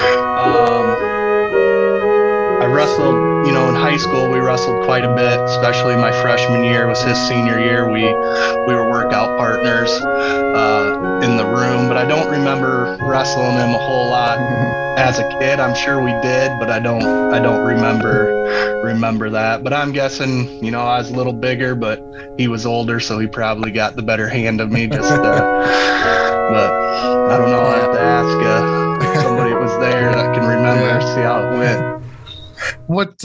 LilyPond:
<<
  \new Staff \with { instrumentName = "trumpet" } { \time 4/4 \tempo 4 = 60 dis''2. cis''4~ | cis''4 dis''2. | cis''4 dis''4 f''4 fis''4~ | fis''4 gis''2.~ |
gis''4 fis''2 f''4~ | f''1~ | f''4 fis''4 e''4 dis''4 | cis''2 b'2 | }
  \new Staff \with { instrumentName = "horn" } { \time 4/4 b'4. cis''8 b'2 | ais'4 b'2. | cis''4 b'8 ais'8 gis'4 ais'4~ | ais'4 cis''2.~ |
cis''4 gis'4 c''4 cis''4~ | cis''1~ | cis''4 b'4 cis''4 b'4~ | b'4 ais'4 fis'2 | }
  \new Staff \with { instrumentName = "trombone" } { \time 4/4 fis'4 gis'8 ais'8 gis'2 | fis'1~ | fis'2 cis'2~ | cis'4 f'2.~ |
f'4 dis'4 gis'2~ | gis'1~ | gis'4 fis'2. | gis'4 fis'8 e'8 dis'2 | }
  \new Staff \with { instrumentName = "tuba" } { \time 4/4 b8 ais8 gis8 g8 gis8 fis8 e4 | fis4 b,2 b4 | ais4 b4 cis'4 fis4~ | fis4 cis2 cis'4~ |
cis'4 c'4 gis4 cis'4~ | cis'1~ | cis'4 d'4 ais4 b4 | e4 fis4 b,2 | }
>>